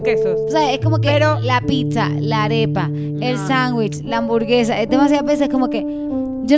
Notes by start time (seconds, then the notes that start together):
0.00 A3
0.80 A2
1.61 D3
4.06 C#4
4.88 D4
6.10 C4